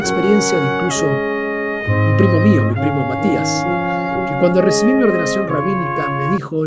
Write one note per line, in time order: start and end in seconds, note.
0.00 0.93 F#3
0.00 1.84 C#4
0.00 0.92 A#4
0.00 0.90 F#5
0.90 1.84 G#3
0.90 6.38 G#4
0.90 2.71 D#5
1.84 2.76 G#2
1.84 2.75 C4
2.75 3.17 C#3
2.75 5.03 C#4
2.75 4.56 F5
3.17 3.63 D#3
3.64 4.09 F3
4.15 4.58 F#3
4.58 5.48 G#3
4.58 5.48 D#5
5.03 5.48 C4
5.48 6.38 C#3
5.48 6.38 F4
5.48 6.38 C#5